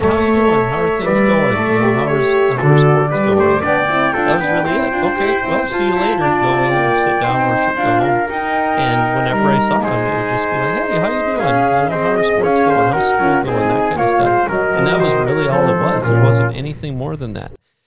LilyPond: <<
  \new Staff \with { instrumentName = "flute" } { \time 4/4 \tempo 4 = 116 e''1~ | e''4 d''2 g''4~ | g''2. a''4~ | a''4 g''2 f''4 |
g''2 ais''4 gis''4~ | gis''4 dis''4 f''4 dis''4 | f''4 fis''4 gis''4 f''4 | dis''4. cis''8 c''4 ais'4 | }
  \new Staff \with { instrumentName = "trumpet" } { \time 4/4 cis''2 d''2 | cis''4 a'4 b'8 c''8 d''4 | a'8 b'8 c''2. | d''2 c''4. ais'8~ |
ais'2. c''4~ | c''2 gis'4 c''8 dis''8 | cis''8 c''8 ais'4 gis'4 cis''8 c''8 | ais'4 c''8 ais'8 a'4 f'4 | }
  \new Staff \with { instrumentName = "horn" } { \time 4/4 a'2 b'4 a'8 g'16 fis'16 | g'4 fis'4 g'4 d'8 e'8 | f'8 d'8 e'8 f'8 g'8 e'8 f'4~ | f'2 dis'4 f'4 |
dis'1~ | dis'2 cis'4 gis'4~ | gis'4 fis'8 f'8 dis'4 f'4 | fis'2 c'8 cis'16 dis'16 cis'4 | }
  \new Staff \with { instrumentName = "double bass" } { \time 4/4 a2 g4 a4~ | a4 d4 g8 a8 b8 c'8 | d'8 b8 c'8 d'8 e'8 c'8 f'8 e'8 | d'8 c'8 ais4 c'4 d'4 |
dis'2 g4 gis4~ | gis2 cis'4 c'4 | cis'4 dis'8 cis'8 c'4 ais8 gis8 | fis8 f8 dis4 f4 ais,4 | }
>>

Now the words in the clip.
how you doing? How are things going? You know, how are how are sports going?" And that was really it. Okay, well, see you later. Go in, sit down, worship, go home. And whenever I saw him, it would just be like, "Hey, how you doing? You know, how are sports going? How's school going? That kind of stuff." Right. And that was really all it was. There wasn't anything more than that.